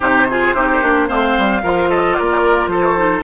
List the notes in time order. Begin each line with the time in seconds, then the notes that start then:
0.00 C3 D#4 G4 C5
0.29 F4 G#4
0.55 C4 D#4 G4
0.82 A#3 D4
1.08 A3 C4 C5 F5
1.37 G3
1.62 F3 F4 A#4
1.89 A4 D#5
2.13 A#4 D5
2.20 A#3
2.67 F3 A4 C5
2.96 D#4